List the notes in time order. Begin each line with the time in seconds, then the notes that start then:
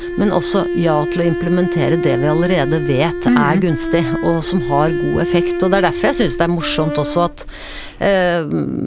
0.00 F4
3.67 E4
4.42 F4
6.59 D4